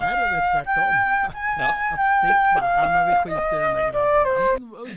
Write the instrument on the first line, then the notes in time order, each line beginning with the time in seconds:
flute
0.00 F5
0.65 G5
1.33 G#5
1.96 G5
2.61 F5
3.27 D#5
3.92 D5
4.24 C5